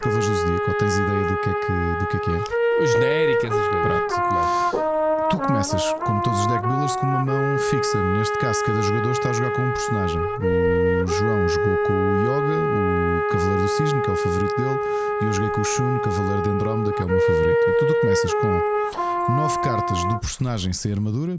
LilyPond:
\new Staff \with { instrumentName = "trombone" } { \time 4/4 \tempo 4 = 95 gis'1 | ais'4. gis'4 f'4 dis'8~ | dis'8 cis'8 dis'8 f'4 fis'4 gis'8~ | gis'1~ |
gis'8 ais'4 gis'2~ gis'8~ | gis'1~ | gis'2. ais'4~ | ais'4 gis'4 f'2 | }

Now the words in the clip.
Cavaleiros do Zodíaco ou tens ideia do que é que, do que, é, que é? O genérico, essas coisas. Pronto. Tu começas. Como todos os deck builders, com uma mão fixa. Neste caso, cada jogador está a jogar com um personagem. O João jogou com o Yoga, o Cavaleiro do Cisne, que é o favorito dele, e eu joguei com o Shun, Cavaleiro de Andrómeda, que é o meu favorito. E tu, começas com nove cartas do personagem sem armadura,